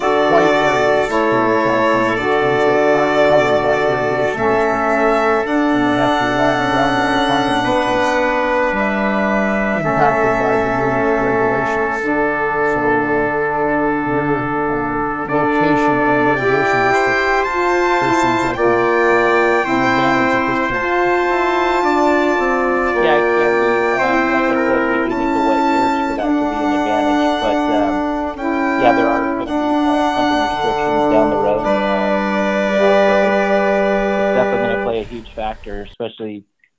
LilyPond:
<<
  \new Staff \with { instrumentName = "violin" } { \time 4/4 \tempo 4 = 55 d''4 cis''4 d''2 | e''4 fis''2. | e''2. fis''4~ | fis''2. g''4 |
a''4 g''2 a''4~ | a''4 g''2 a''4 | fis''2 g''4 fis''4~ | fis''4 d''2. | }
  \new Staff \with { instrumentName = "trumpet" } { \time 4/4 a'1~ | a'2. b'4~ | b'4 a'2.~ | a'2 d''4. c''8~ |
c''4 d''4 c''2 | d''2 c''8 ais'8 a'4~ | a'1~ | a'4 b'2. | }
  \new Staff \with { instrumentName = "saxophone" } { \time 4/4 fis'4 e'4 fis'2 | cis'4 d'2.~ | d'4 cis'2 d'4~ | d'2 a'4 g'4 |
f'8 e'8 f'4 e'4 f'4~ | f'2 e'2 | d'2 e'4 d'4~ | d'2 g'2 | }
  \new Staff \with { instrumentName = "bassoon" } { \time 4/4 d4 a4 d2 | a4 d'4 cis'4 b4 | g4 a2 d4~ | d2 d'4 e'4 |
f'4 ais4 c'4 f'8 e'8 | d'8 c'8 ais4 c'4 cis'4 | d'2 cis'4 d'4 | d4 g2. | }
>>